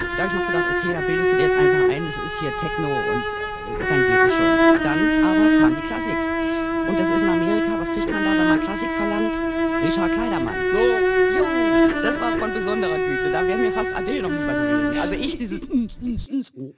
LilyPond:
\new Staff \with { instrumentName = "cello" } { \time 4/4 \tempo 4 = 126 f'2 fis'2 | gis'1 | fis'4 e'4 dis'2 | e'1~ |
e'4 dis'4 e'2~ | e'2 fis'2 | e'4 d'8 e'8 fis'2~ | fis'2 d'2 | }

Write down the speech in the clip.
Da habe ich noch gedacht, okay, da bildest du dir jetzt einfach ein, das ist hier Techno und äh, dann geht es schon. Dann aber kam die Klassik. Und das ist in Amerika, was kriegt man da, wenn man Klassik verlangt? Richard Kleidermann. No. Jo, das war von besonderer Güte. Da wäre mir fast Adele noch lieber gewesen. Also ich dieses oh,